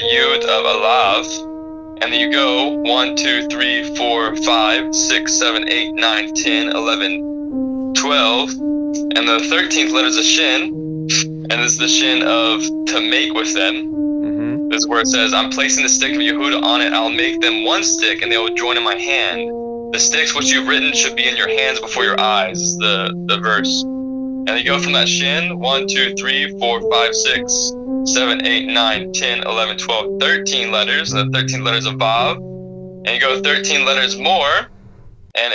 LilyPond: \new Staff \with { instrumentName = "tuba" } { \time 4/4 \tempo 4 = 56 ais4 dis'4 d'2 | dis'2 d'4 c'4 | d'4 dis'4 dis4 dis'4~ | dis'4 d'4 c'4 d'4 |
e'4 f'4 ais4 c'8 ais8 | a8 g8 f4 c'4 f4 | g4 a8 b8 c'4 fis4 | g4 c4 fis4 g4 | }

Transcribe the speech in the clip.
Yud of Alav, and then you go 1, 2, 3, 4, 5, 6, 7, 8, 9, 10, 11, 12, and the 13th letter is a shin, and this is the shin of to make with them. Mm-hmm. This is where it says, I'm placing the stick of Yehuda on it. I'll make them one stick, and they will join in my hand. The sticks which you've written should be in your hands before your eyes, this is the, the verse. And you go from that shin 1, 2, 3, 4, 5, 6, 7, 8, 9, 10, 11, 12, 13 letters, and the 13 letters of Vav. And you go 13 letters more, and